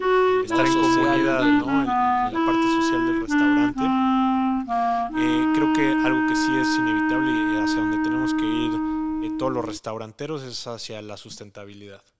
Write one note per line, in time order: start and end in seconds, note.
0.00 0.44 F#4
0.48 1.38 E4
1.38 1.62 D4
1.64 1.84 C#4
1.84 2.31 B3
2.32 3.25 E4
3.26 3.73 D4
3.73 4.65 C4
4.65 5.09 A#3
5.09 9.74 D#4